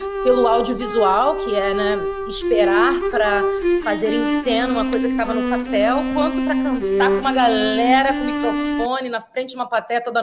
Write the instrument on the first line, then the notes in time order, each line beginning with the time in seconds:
viola
0.00 G4
0.79 G#4
1.21 G4
2.41 F4
3.01 G4
3.11 G#4
3.23 G4
3.61 F4
3.82 D#4
4.06 D4
4.43 C4
5.24 B3
5.65 C4
6.81 G3
7.23 C4
8.07 D4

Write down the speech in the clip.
pelo audiovisual, que é né, esperar para fazer em cena uma coisa que estava no papel, quanto para cantar com uma galera com microfone na frente de uma plateia toda